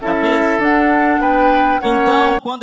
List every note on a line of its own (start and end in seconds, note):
0.00 0.58 C#4
0.00 0.61 E4
0.00 1.20 A4
0.00 0.60 E5
0.58 1.18 D4
0.58 1.81 D4
0.58 1.21 F#5
1.19 1.79 B3
1.19 1.80 B4
1.19 1.79 G5
1.79 2.39 A#3
1.79 2.39 C#4
1.79 2.39 C#5
1.79 2.39 F#5